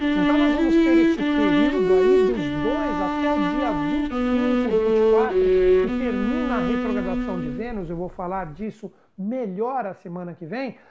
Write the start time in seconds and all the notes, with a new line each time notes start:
0.00 D4
0.57 E4
1.19 D4
1.72 F#4
2.36 D4
4.10 B3
4.69 A3
5.30 F#3
5.87 B3